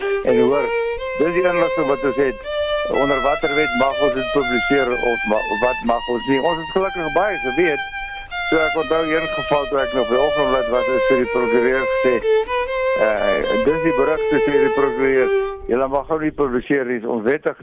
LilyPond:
\new Staff \with { instrumentName = "violin" } { \time 4/4 \tempo 4 = 123 g'8 a'8 ais'4 c''2~ | c''4 d''4 e''4 f''4 | d''8 dis''8 f''4 g''4 a''4 | ais''2 g''2~ |
g''4 f''4 dis''2 | d''2 c''4 ais'4 | c''4 a'8 b'8 c''4 d''8 c''8 | b'4 a'2 g'4 | }